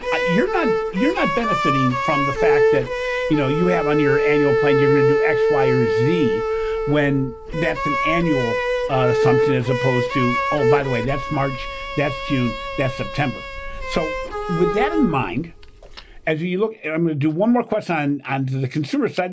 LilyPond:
\new Staff \with { instrumentName = "viola" } { \time 4/4 \tempo 4 = 126 b'4 a'4 b'8 cis''8 d''4 | cis''4 a'4 b'4 a'4~ | a'1~ | a'2.~ a'8. b'16~ |
b'16 cis''4 b'4. a'4~ a'16~ | a'16 b'4 cis''4 a'8 b'8 cis''8.~ | cis''1~ | cis''4 c''4 gis'2 | }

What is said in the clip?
I, you're not you're not benefiting from the fact that you know you have on your annual plan you're going to do X, Y, or Z when that's an annual uh, assumption as opposed to oh by the way that's March, that's June, that's September. So with that in mind, as you look, I'm going to do one more question on, on the consumer side,